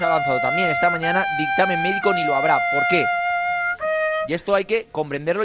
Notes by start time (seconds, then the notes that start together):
0.00 F5
1.02 G5
2.02 F5
3.79 D#5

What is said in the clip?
avanzado también esta mañana, dictamen médico ni lo habrá. ¿Por qué? Y esto hay que comprenderlo